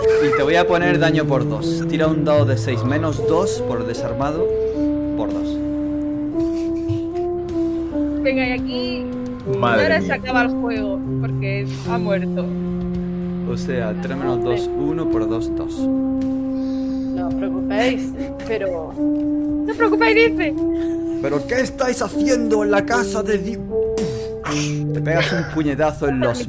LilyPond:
\new Staff \with { instrumentName = "tuba" } { \time 4/4 \tempo 4 = 76 a4 d4 e4 a,4 | a8 b8 cis'8 a8 d'2 | e'4 f'8 e'8 d'8 c'8 b4 | g4 c'4 c4 f4~ |
f2 f'4 e'4 | c'2. cis'4 | d'4 dis'4 e'4 cis'4 | d'4 g4 a4 d4 | }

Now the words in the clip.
y te voy a poner daño por 2. Tira un dado de 6 menos 2 por desarmado por 2. Venga, y aquí Madre ahora se mía. acaba el juego porque ha muerto. O sea, 3 menos 2, 1 por 2, 2. No os preocupéis, pero No os preocupéis, dice. ¿Pero qué estáis haciendo en la casa de Di... Te pegas un puñetazo en los